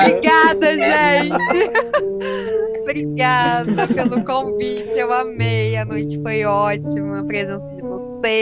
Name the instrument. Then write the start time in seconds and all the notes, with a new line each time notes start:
tuba
0.01 A#3
0.24 A3
0.48 G3
0.99 F3
1.46 A#3
1.97 G3
2.45 A3
2.92 D3
3.39 E3
3.90 F#3
4.40 G#3
4.86 A3
5.37 A2
5.88 D3
6.83 D4
7.32 C#4
7.81 B3